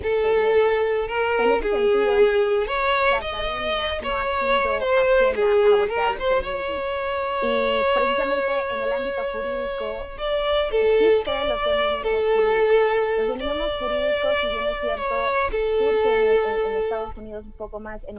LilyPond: \new Staff \with { instrumentName = "violin" } { \time 4/4 \tempo 4 = 112 a'2 ais'4 gis'4~ | gis'4 cis''4 dis''4. cis''8~ | cis''4 c''4 gis'4 ais'8 c''8 | cis''1~ |
cis''2. d''4 | a'4 d''4. a'4.~ | a'4 d''2. | cis''4 a'2. | }